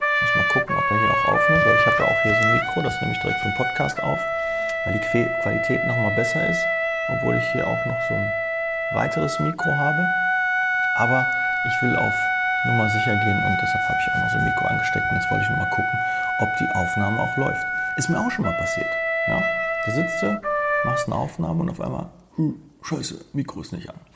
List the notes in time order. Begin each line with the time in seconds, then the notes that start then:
0.00 D5
0.67 C#5
1.33 D5
1.99 E5
2.62 F#5
3.96 E5
9.58 F#5
18.43 E5
20.43 D5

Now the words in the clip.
Muss mal gucken, ob er hier auch aufnimmt, weil ich habe ja auch hier so ein Mikro, das nehme ich direkt für den Podcast auf, weil die Qualität nochmal besser ist, obwohl ich hier auch noch so ein weiteres Mikro habe. Aber ich will auf Nummer sicher gehen und deshalb habe ich auch noch so ein Mikro angesteckt. Und jetzt wollte ich nur mal gucken, ob die Aufnahme auch läuft. Ist mir auch schon mal passiert. Ja? Da sitzt du, machst eine Aufnahme und auf einmal, hm, scheiße, Mikro ist nicht an.